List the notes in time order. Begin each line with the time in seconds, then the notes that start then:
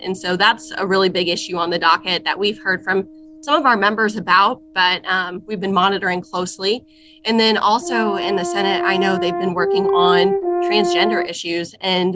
0.00 D#4
7.80 F4
9.56 G4
10.42 F4